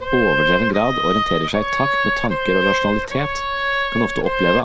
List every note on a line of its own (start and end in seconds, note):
0.00 0.73 C5
0.73 1.50 D#5
1.53 2.29 C#5
2.29 3.06 C5
3.09 4.24 C#5
4.24 4.63 C5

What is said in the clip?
i overdreven grad orienterer seg i takt med tanker og rasjonalitet, kan ofte oppleve